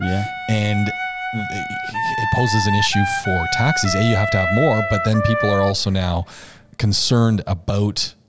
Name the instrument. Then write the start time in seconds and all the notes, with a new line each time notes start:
trumpet
0.00 F#5
1.93 A5
2.91 G5
3.23 F#5
3.84 E5
5.13 D5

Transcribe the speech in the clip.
Yeah. And it poses an issue for taxis. A, you have to have more, but then people are also now concerned about